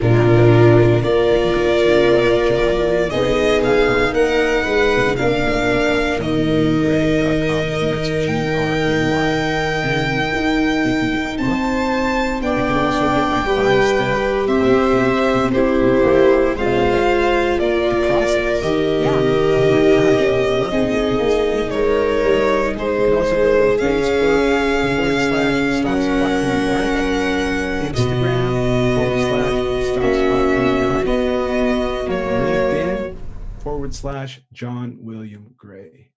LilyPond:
<<
  \new Staff \with { instrumentName = "violin" } { \time 4/4 \tempo 4 = 58 ais'4 d''2 dis''8 f''8 | fis''4 f''4 dis''2 | g''2. a''4 | g''2 e''4 c''4 |
f''4 d''4 dis''2~ | dis''4 cis''4 c''4 f''4~ | f''4 fis''2 dis''4~ | dis''4 e''4 dis''4 cis''4 | }
  \new Staff \with { instrumentName = "viola" } { \time 4/4 f'4 ais'2 gis'4 | ais'8 b'8 ais'2.~ | ais'2. c''4 | d''4 b'4 c''4 g'4 |
c''4 ais'2. | gis'4 ais'4 gis'2~ | gis'4 ais'2 fis'4~ | fis'1 | }
  \new Staff \with { instrumentName = "viola" } { \time 4/4 d'4 f'2 dis'4~ | dis'4 d'4 dis'2~ | dis'1 | d'4 g'2 e'4 |
f'2 g'2 | dis'2. cis'4~ | cis'2. b4~ | b4 cis'4 b4 ais4 | }
  \new Staff \with { instrumentName = "tuba" } { \time 4/4 ais,4 ais2 b4 | ais8 gis8 ais4 dis2~ | dis2 dis'4 c'4 | b4 g4 c'4. ais8 |
gis4 ais4 dis4 dis'8 cis'8 | c'8 ais8 gis8 g8 gis4 cis'4 | cis4 fis2 b,4 | b4 ais4 b4 fis4 | }
>>